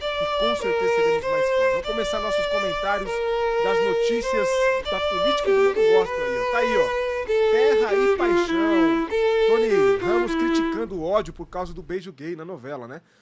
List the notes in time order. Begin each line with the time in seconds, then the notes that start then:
0.00 D5
0.60 A#4
1.21 C5
1.84 D5
3.05 A#4
4.22 C5
4.85 D5
5.45 G4
5.75 A4
6.04 B4
7.27 A4
7.89 G4
8.18 F4
8.48 E4
9.10 A4
9.69 G4
10.01 F4
10.27 E4